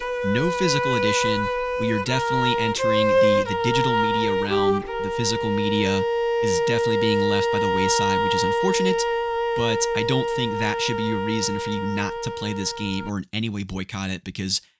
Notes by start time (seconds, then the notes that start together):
0.00 B4
2.07 A#4
2.77 C5
3.45 A#4
4.48 G4
4.86 A#4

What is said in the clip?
no physical edition. We are definitely entering the the digital media realm. The physical media is definitely being left by the wayside, which is unfortunate. But I don't think that should be a reason for you not to play this game or in any way boycott it because